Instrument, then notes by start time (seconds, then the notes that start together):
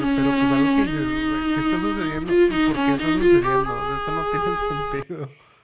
viola
0.00 C#4
0.86 D#4
2.28 F4
2.50 D#4
2.74 C#4
2.99 D#4
3.20 F4
3.42 G4
3.64 G#4